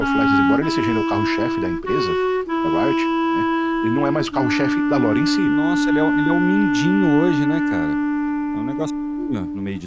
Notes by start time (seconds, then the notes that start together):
0.00 C#4
0.60 E4
1.83 F#4
2.45 E4
4.29 D4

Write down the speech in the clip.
of Legends, embora ele seja ainda o carro-chefe da empresa, da Riot, né, ele não é mais o carro-chefe da lore em si. Nossa, ele é, ele é um mindinho hoje, né, cara? É um negócio no meio de